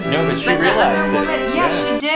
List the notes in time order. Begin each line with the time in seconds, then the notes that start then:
0.00 E3 C#4 G4 E5
0.41 D3 D4 F#4 D5
0.65 C5
0.81 G3 G4 B4
1.21 C4 E5
1.61 B3 D4 D5